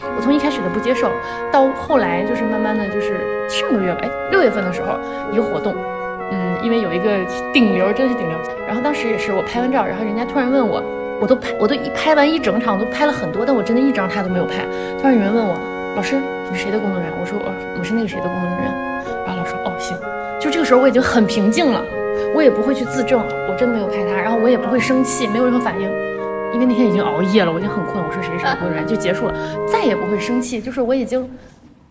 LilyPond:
<<
  \new Staff \with { instrumentName = "trumpet" } { \time 4/4 \tempo 4 = 63 cis''2 dis''2 | f''4 fis''4. e''8 dis''4~ | dis''4 e''4 fis''2 | e''4 dis''4 e''4 fis''4~ |
fis''2. gis''4 | fis''4 f''4 dis''2 | f''4 dis''4 cis''4 dis''8 cis''8 | c''4 ais'2 c''4 | }
  \new Staff \with { instrumentName = "horn" } { \time 4/4 gis'4 ais'4 gis'8 ais'8 c''4 | cis''2 b'8 ais'8 b'4~ | b'2 ais'4 b'4 | cis''4 b'2 ais'4~ |
ais'2. cis''4~ | cis''2. c''4 | cis''4 c''4 gis'4 ais'4 | gis'2 g'4 gis'4 | }
  \new Staff \with { instrumentName = "trombone" } { \time 4/4 f'2 dis'4 gis'4~ | gis'4 cis'4 fis'2~ | fis'4 gis'4 cis'2 | fis'2 gis'4 cis'4~ |
cis'2. f'4 | fis'4 gis'4 ais'4 gis'4~ | gis'4. fis'8 f'4 dis'4~ | dis'4 f'4 dis'2 | }
  \new Staff \with { instrumentName = "tuba" } { \time 4/4 cis'8 c'8 ais4 c'4 gis4 | cis'8 b8 ais8 gis8 fis4 b4 | ais4 gis4 fis4 gis4 | ais4 b4 gis4 fis4~ |
fis2. cis'8 c'8 | ais4 gis4 fis4 gis4 | cis4 gis4 cis4 g4 | gis4 cis4 dis4 gis4 | }
>>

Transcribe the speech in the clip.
我从一开始的不接受，到后来就是慢慢的就是上个月吧，哎，六月份的时候一个活动，嗯，因为有一个顶流，真是顶流。然后当时也是我拍完照，然后人家突然问我，我都拍，我都一拍完一整场，我都拍了很多，但我真的一张他都没有拍。突然有人问我。老师，你是谁的工作人员？我说，我，我是那个谁的工作人员。然后老师说，哦，行。就这个时候我已经很平静了，我也不会去自证，我真的没有拍他，然后我也不会生气，没有任何反应，因为那天已经熬夜了，我已经很困。我说谁谁谁的工作人员 就结束了，再也不会生气，就是我已经。